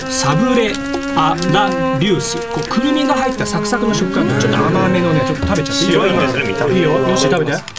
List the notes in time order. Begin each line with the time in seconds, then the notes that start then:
0.00 C4
0.69 C#4
1.36 C4
2.01 A#3
2.68 C4
3.35 G#3
4.01 C#4
4.69 C4
5.37 C#4
6.02 C4
6.35 A#3
6.68 C4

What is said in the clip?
サブレアラリュース。こうくるみが入ったサクサクの食感。でちょっと甘めのねちょっと食べちゃっていい？よ白いんですね見た目。いいよ。よし食べて。